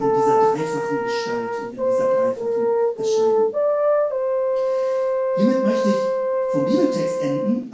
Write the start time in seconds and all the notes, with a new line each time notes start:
0.00 A4
0.57 A#4
1.77 C5
2.36 A#4
2.96 A4
3.53 D5
4.10 C5